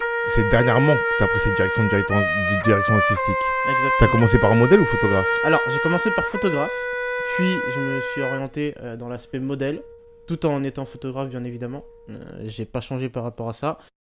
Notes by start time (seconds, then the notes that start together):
0.00 A#4
2.09 D#5
2.63 D5
3.16 C5
4.20 A#4
6.33 B4
8.42 A#4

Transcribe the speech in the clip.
c'est dernièrement que tu as pris cette direction direction, direction artistique. Tu as Exactement. commencé par un modèle ou photographe? Alors, j'ai commencé par photographe, puis je me suis orienté euh, dans l'aspect modèle, tout en étant photographe, bien évidemment. Euh, j'ai pas changé par rapport à ça.